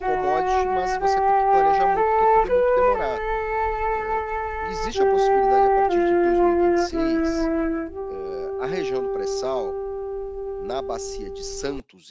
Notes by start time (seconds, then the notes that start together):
0.00 F#4
1.00 G4
1.96 A4
2.48 B4
2.94 A4
4.94 G4
5.88 F4
6.91 E4
7.87 G4